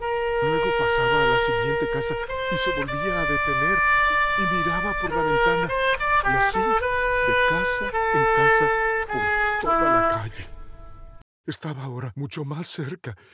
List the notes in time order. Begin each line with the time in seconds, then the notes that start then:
0.00 A#4
2.28 C5
2.87 D5
5.10 A#4
5.68 C5
5.99 D5
6.23 G4
6.53 A4
6.81 B4
7.92 A4
9.08 G#4
9.64 E4